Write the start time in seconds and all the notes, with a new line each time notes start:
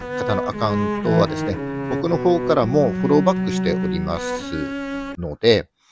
0.00 B3
0.52 G#3
1.04 E3
1.27 D#3
1.55 C#3
2.05 B2
2.61 F#3
4.14 B3
4.40 C#4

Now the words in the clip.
方のアカウントはですね、僕の方からもフォローバックしておりますので、